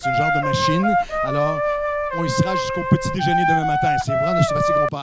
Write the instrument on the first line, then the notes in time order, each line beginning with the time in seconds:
flute
0.03 F5
0.42 C5
0.82 F5
1.09 D#5
1.26 D5
2.10 C5
3.18 G5
3.60 F#5
4.07 E5
4.48 D5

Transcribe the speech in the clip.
C'est une genre de machine. Alors, on y sera jusqu'au petit déjeuner demain matin. Ses bras ne se fatigueront pas.